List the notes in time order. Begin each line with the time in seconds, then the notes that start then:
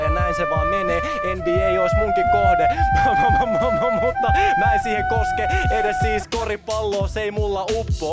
0.00 D5
1.38 E5
2.05 F5
2.75 G5
3.44 E5
4.13 G5
4.81 F#5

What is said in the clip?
ja näin se vaan menee. NBA olisi munkin kohde, mutta mä en siihen koske edes siis koripalloa, se ei mulla uppo.